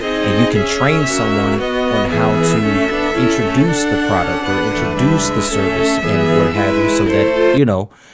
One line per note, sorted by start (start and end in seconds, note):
0.00 0.52 C4
0.00 0.54 D#4
0.00 1.06 G#4
0.00 0.52 D#5
0.54 1.58 C#4
0.54 1.07 C#4
0.54 1.59 E5
1.07 1.58 A#3
1.07 2.10 F#4
1.58 2.10 B3
1.58 2.62 B3
1.58 2.08 D#5
2.08 2.62 E3
2.08 2.62 G#4
2.08 3.65 E5
2.62 2.88 A3
2.62 2.89 C#4
2.62 4.45 A4
2.89 3.14 B3
2.89 3.14 D4
3.14 3.40 C#4
3.14 3.40 E4
3.40 3.65 A3
3.40 3.66 C#4
3.65 4.17 D4
3.65 5.48 D4
3.65 4.96 F#5
4.19 4.43 C#4
4.43 4.69 B3
4.43 5.50 B4
4.73 4.96 A3
4.96 5.22 G3
4.96 7.04 E5
5.25 5.50 G#3
5.48 6.02 A3
5.48 6.01 C#4
5.48 6.02 A4
6.02 6.53 E3
6.02 6.54 B3
6.02 6.54 G#4
6.53 7.06 G#3
6.53 7.33 E4
6.53 7.05 B4
7.05 7.58 A3
7.05 7.57 A4
7.05 7.58 C5
7.35 7.58 F4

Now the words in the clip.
and you can train someone on how to introduce the product or introduce the service and what have you so that you know